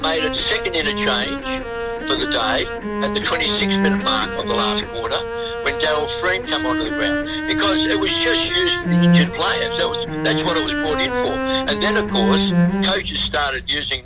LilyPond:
\new Staff \with { instrumentName = "cello" } { \time 4/4 \tempo 4 = 149 cis'8 c'8 ais4 gis4 cis'8 c'8 | ais4 dis'8 d'8 c'8 ais8 gis4 | ais8 gis8 g4 c'8 ais8 gis4 | ais1 |
dis'4 d'4 dis'2 | e'4 f'4 f4 ais4~ | ais4 dis4 dis'8 d'8 c'8 b8 | c'4 gis4 g4 f8 g8 | }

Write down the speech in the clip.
made its second interchange for the day at the 26 minute mark of the last quarter when Daryl Freame came onto the ground because it was just used for the injured players. That was that's what it was brought in for. And then of course coaches started using